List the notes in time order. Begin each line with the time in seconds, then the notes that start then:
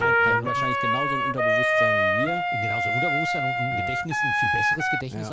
0.00 A#4
0.45 C#5
1.36 D#5
2.26 F5
4.09 G#5
4.79 F#5